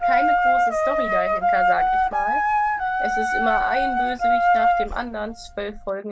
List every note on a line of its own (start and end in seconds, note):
0.00 0.70 F5
0.70 1.40 D#5
1.40 1.74 F5
1.74 2.09 F#5
2.12 2.78 G#5
2.78 4.17 F#5
4.18 4.88 F5